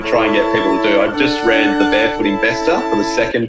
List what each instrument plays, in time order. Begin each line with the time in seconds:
0.00 tuba A3, cello E4, saxophone C#5, violin A5
1.09 cello D4, tuba D4, saxophone A4, violin F#5
2.21 tuba C#4, cello E4, violin A5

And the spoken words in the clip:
try and get people to do. I've just read The Barefoot Investor for the second